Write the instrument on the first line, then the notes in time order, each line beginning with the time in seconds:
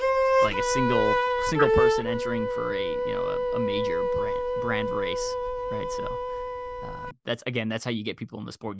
violin
0.00 C5
0.52 B4
1.54 A4
2.04 B4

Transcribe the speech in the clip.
like a single single person entering for a you know a, a major brand brand race, right? So uh, that's again that's how you get people in the sport.